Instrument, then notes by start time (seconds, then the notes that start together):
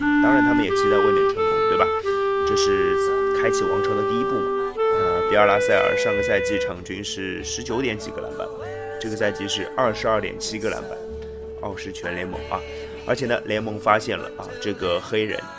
clarinet
0.00 D4
0.67 G4
1.34 A4
2.03 G4
4.75 A4
5.37 B4
6.72 A4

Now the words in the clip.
当然他们也期待卫冕成功，对吧？这是开启王朝的第一步嘛？呃，比尔拉塞尔上个赛季场均是十九点几个篮板，这个赛季是二十二点七个篮板，傲视全联盟啊！而且呢，联盟发现了啊，这个黑人